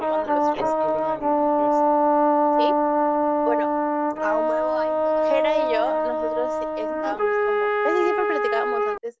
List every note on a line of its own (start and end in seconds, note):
0.00 0.26 D#4
0.26 0.56 D4
0.60 1.19 D#4
1.19 4.16 D4
4.16 7.16 D#4
7.18 8.98 G#4